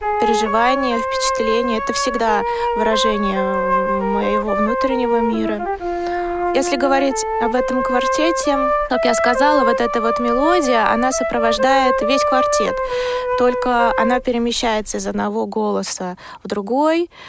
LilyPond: \new Staff \with { instrumentName = "flute" } { \time 4/4 \tempo 4 = 135 gis'4 cis''4 c''2 | cis''4 ais'4. c''8 cis''8 c''8~ | c''4 ais'8 c''8 d''8 c''8 ais'4 | e'8 f'16 g'16 f'2. |
a'4 c''2 d''4 | e''4 c''4 d''2~ | d''4 e''8 d''8 c''4 d''4~ | d''8 c''8 b'2 c''4 | }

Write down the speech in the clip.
переживания, впечатления. Это всегда выражение моего внутреннего мира. Если говорить об этом квартете, как я сказала, вот эта вот мелодия, она сопровождает весь квартет. Только она перемещается из одного голоса в другой,